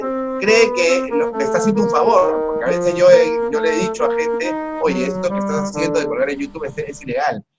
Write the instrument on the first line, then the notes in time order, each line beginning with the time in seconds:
bassoon
0.00 C4
0.44 B3
0.86 C4
1.09 A#3
1.31 A3
1.73 A#3
2.20 D#3
2.65 F3
3.10 A#3
3.51 A3
3.97 A#3
4.42 D#4
4.86 F#3
5.28 G3
5.73 D3